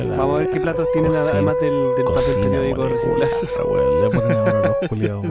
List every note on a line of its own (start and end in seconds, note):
0.00 0.69 F#4
0.70 2.77 B4
2.77 3.46 A#4
3.47 4.14 B4
4.14 4.83 C#5